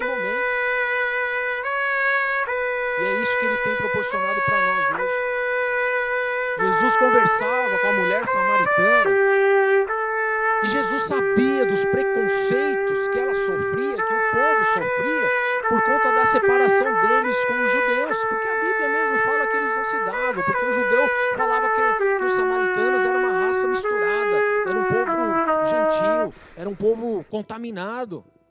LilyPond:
\new Staff \with { instrumentName = "trumpet" } { \time 4/4 \tempo 4 = 73 b'2 cis''4 b'4~ | b'4 cis''4 b'2 | a'4 b'4 c''8 d''8 g'4 | a'4. g'2~ g'8~ |
g'4 a'4 b'4 a'4 | g'8 a'8 b'4 a'2~ | a'8 b'16 cis''16 b'4 a'8. g'16 fis'4~ | fis'4 gis'4 fis'8 e'8 dis'4 | }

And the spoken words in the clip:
momento. E é isso que ele tem proporcionado para nós hoje. Jesus conversava com a mulher samaritana. E Jesus sabia dos preconceitos que ela sofria, que o povo sofria, por conta da separação deles com os judeus. Porque a Bíblia mesmo fala que eles não se davam, porque o judeu falava que, que os samaritanos eram uma raça misturada, era um povo gentil, era um povo contaminado,